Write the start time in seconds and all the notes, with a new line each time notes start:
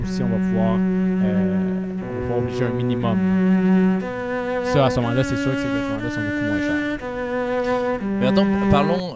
0.02 F#3
2.00 B2
3.02 F#3
4.00 B3
5.02 C#4
5.99 D4
7.00 B3
8.00 G3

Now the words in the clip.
aussi, on va pouvoir on va pouvoir obliger un minimum. Ça, à ce moment-là, c'est sûr que ces logements-là sont beaucoup moins chers. Mais attends, parlons